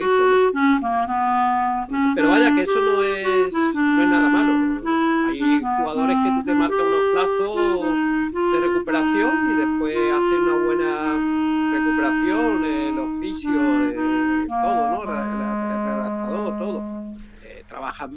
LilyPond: \new Staff \with { instrumentName = "clarinet" } { \time 4/4 \tempo 4 = 112 fis'4 cis'8 ais8 b4. cis'8 | d'4 g'4 fis'8 e'8 d'4~ | d'4 e'4 d'8 b8 c'4 | d'8 g'4. f'8 dis'4 f'8~ |
f'8 dis'2 f'4.~ | f'8 dis'2.~ dis'8~ | dis'4 d'4 dis'4 ais4 | gis1 | }